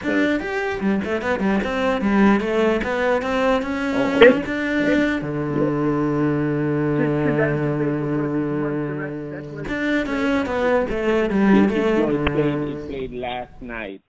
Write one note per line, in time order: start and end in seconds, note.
0.02 0.39 D4
0.39 0.80 G4
0.80 1.00 G3
1.04 1.21 A3
1.21 1.39 B3
1.39 1.59 G3
1.63 2.01 C4
2.01 2.40 G3
2.40 2.80 A3
2.83 3.22 B3
3.22 3.61 C4
3.61 4.42 C#4
4.46 5.21 D4
5.21 9.64 D3
9.68 10.06 D4
10.06 10.46 C#4
10.46 10.86 B3
10.89 11.30 A3
11.30 11.69 G3
11.69 12.07 A3
12.07 12.88 D3